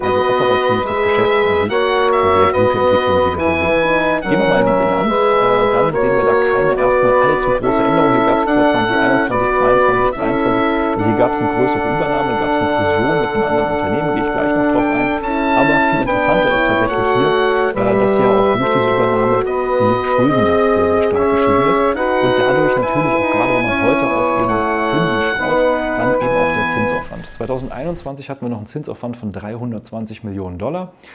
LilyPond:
<<
  \new Staff \with { instrumentName = "oboe" } { \time 4/4 \tempo 4 = 71 dis''4 e''4 fis''8 e''8 dis''4 | gis''4 fis''8 e''4. cis''4 | d''4 e''4 fis''4 d''4 | e''4 fis''2.~ |
fis''4. g''8 a''4 g''4 | fis''4 e''2 dis''4~ | dis''4 e''4 fis''4 gis''4~ | gis''4 fis''2 gis''4 | }
  \new Staff \with { instrumentName = "saxophone" } { \time 4/4 b'2 cis''4 b'4~ | b'4 ais'4 b'4 cis''4 | b'4 a'2 b'4 | a'1~ |
a'2. b'8 cis''8~ | cis''4 b'4 c''4 b'4 | dis''4 cis''4 b'2 | cis''2 b'2 | }
  \new Staff \with { instrumentName = "horn" } { \time 4/4 fis'4 gis'4 fis'2 | e'8 dis'8 cis'4 gis'4 fis'4~ | fis'4 e'4 d'8 e'8 fis'4 | e'4 d'2.~ |
d'2 e'4 d'8 e'8 | fis'4 g'4 fis'2 | gis'2 fis'4 e'4~ | e'2 dis'4 b4 | }
  \new Staff \with { instrumentName = "bassoon" } { \time 4/4 b4 gis4 ais4 b4 | e4 fis4 gis4 ais4 | b4 cis'4 d'8 cis'8 b4 | cis'4 d'2 d4~ |
d4 d'4 cis'4 b4 | a4 g4 a4 b4 | c'4 cis'4 dis'4 e'8 dis'8 | cis'8 b8 a4 b4 e4 | }
>>